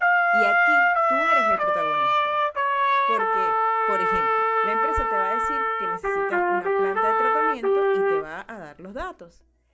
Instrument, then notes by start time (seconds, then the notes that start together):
trumpet
0.00 F5
0.94 E5
1.58 D5
2.55 C#5
3.18 A4
6.03 G4
6.31 F4
6.64 G4
6.95 A4
7.62 G4